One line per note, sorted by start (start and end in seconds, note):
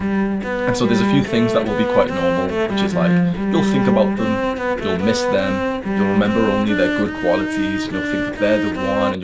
0.00 0.41 G3
0.43 0.82 B3
0.82 1.24 G3
1.26 1.67 A3
1.67 2.08 B3
2.08 2.49 C4
2.49 2.69 A3
2.69 2.90 G3
2.91 3.33 F3
3.37 4.17 G3
4.17 4.57 C4
4.57 4.77 B3
4.79 4.99 A3
4.99 5.39 B3
5.39 5.80 C4
5.84 6.26 G3
6.26 6.67 C4
6.67 7.06 D4
7.06 7.90 D#4
7.91 8.32 D4
8.36 8.75 D#4
8.75 9.15 C4